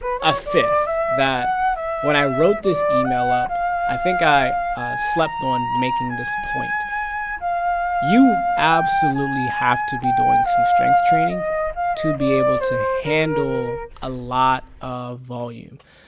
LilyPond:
\new Staff \with { instrumentName = "flute" } { \time 4/4 \tempo 4 = 138 b'8 cis''8 d''4 e''4 fis''4 | e''2 d''4 fis''4 | f''2. gis''4 | ais''2 gis''2~ |
gis''4 f''2. | g''4 gis''2 g''4 | f''2 dis''4 f''8 dis''8 | d''4 c''4 ais'2 | }